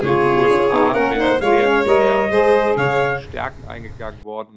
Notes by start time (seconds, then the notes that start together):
0.00 C#3 F4 G#4 C#5
0.50 C#4
0.70 B3 D#4
0.92 A#3 C#4 A#4 F#5
1.15 D#4 C5
1.40 G#3 F4 C#5 F5
1.62 C#4
1.85 G3 A#4 D#5
2.29 G#3 G#4 C5
2.76 C#3 C#5 F5